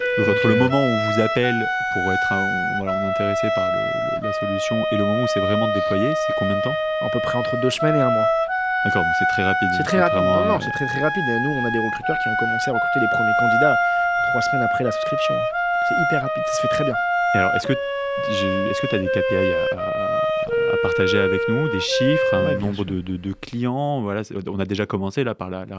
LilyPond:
\new Staff \with { instrumentName = "clarinet" } { \time 4/4 \tempo 4 = 85 b'4 e''4 fis''2 | e''2 dis''2~ | dis''2. e''4 | fis''2 dis''4 gis''4~ |
gis''4 fis''4 f''2~ | f''4 dis''4 f''4 dis''4 | f''4 cis''2 c''4 | dis''4 ais'2 c''4 | }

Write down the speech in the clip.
Donc, Donc, entre le euh, moment où on vous appelle pour être, on, voilà, on est intéressé par le- le- la solution et le moment où c'est vraiment déployé, c'est combien de temps? À peu près entre deux semaines et un mois. D'accord, donc c'est très rapide. C'est très rapide. Non, non, c'est très très rapide. Et nous, on a des recruteurs qui ont commencé à recruter les premiers candidats trois semaines après la souscription. hein. C'est hyper rapide, ça se fait très bien. Et alors, est-ce que est-ce que tu as des KPI à, à- à partager avec nous, des chiffres, un Ouais, nombre de, de- de clients voilà, On a déjà commencé là par la, la